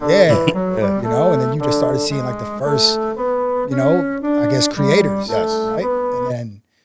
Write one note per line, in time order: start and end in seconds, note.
0.00 0.25 D3
0.28 0.53 E3
0.53 0.79 F#3
0.80 1.02 G3
1.02 1.55 A3
1.58 2.09 D3
2.09 2.61 G#3
2.63 3.15 A3
3.15 3.68 B3
3.70 4.21 C#4
4.21 4.74 D4
4.75 5.27 G3
5.27 5.79 A3
5.80 6.32 B3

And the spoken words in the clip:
yeah Yeah. you know and then you just started seeing like the first you know I guess creators Yes. right and then